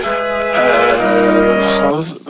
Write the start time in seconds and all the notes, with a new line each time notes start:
0.00 G#3 G#4 B4 E5
0.96 G3 D#4 A#4 D#5
1.45 C#4